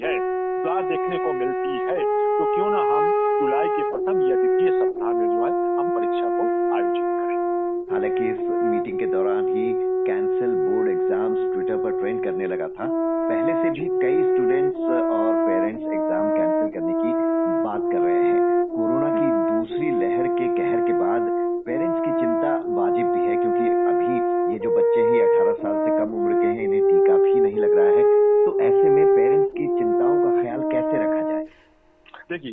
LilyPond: \new Staff \with { instrumentName = "horn" } { \time 4/4 \tempo 4 = 61 fis'2 gis'2 | fis'4 f'2. | fis'8 f'8 fis'2.~ | fis'4 e'4 fis'4 e'4 |
dis'4 e'4 f'4 e'4 | f'2 e'4 f'4~ | f'4 ais'4 dis'8 f'8 g'4 | gis'4 g'4 f'4 dis'4 | }